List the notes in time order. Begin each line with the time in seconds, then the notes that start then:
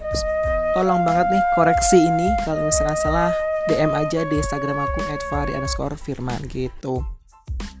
0.00 D#5
0.83 F5
2.48 D#5
4.14 C#5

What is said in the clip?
tolong banget nih koreksi ini. Kalau misalkan salah DM aja di Instagram aku @fari_firman gitu.